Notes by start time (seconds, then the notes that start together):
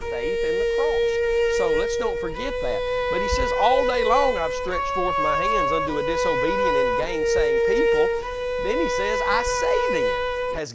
0.01 A#4
2.35 B4
4.71 C#5
5.88 B4
7.06 A#4
8.22 B4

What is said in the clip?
faith in the cross. So let's don't forget that. But he says, All day long I've stretched forth my hands unto a disobedient and gainsaying people. Then he says, I say then, has